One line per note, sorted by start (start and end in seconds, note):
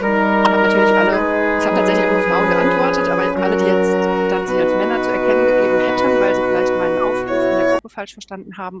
0.00 1.11 G3
0.00 2.25 D#4
0.00 1.12 A#4
1.12 1.70 G#3
1.12 3.34 G#4
1.12 3.36 B4
1.70 2.25 F#3
2.25 3.34 F3
2.25 4.48 C#4
3.34 4.44 F#3
3.34 7.79 F#4
3.34 4.46 A#4
4.44 7.77 B2
4.44 7.25 D#4
4.44 7.24 B4
7.25 7.79 E4
7.25 7.79 C#5